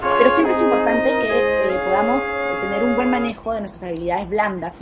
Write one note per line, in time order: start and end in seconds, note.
0.00 0.42 C#4
0.00 0.43 F4
0.00 1.03 G#4
0.00 0.44 C#5
0.42 1.27 C4
0.42 1.28 D#4
0.42 0.86 G#4
0.86 1.68 D#5
1.03 1.25 A#4
1.28 1.72 G#3
1.28 3.32 G#4
1.28 1.71 C5
1.68 3.32 C#4
1.68 3.32 C#5
1.68 3.29 F5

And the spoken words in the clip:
pero siempre es importante que eh, podamos tener un buen manejo de nuestras habilidades blandas